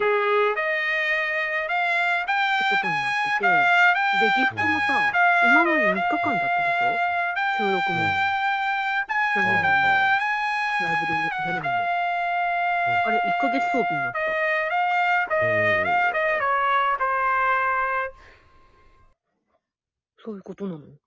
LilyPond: \new Staff \with { instrumentName = "trumpet" } { \time 4/4 \tempo 4 = 106 gis'4 dis''2 f''4 | g''4 gis''4 f''4 g''4 | gis''4 f''4 dis''8 f''4.~ | f''4 g''2. |
gis''4 g''4 gis''2 | fis''8 f''2.~ f''8~ | f''4 dis''4 f''4 dis''4 | f''8 dis''8 cis''4 c''2 | }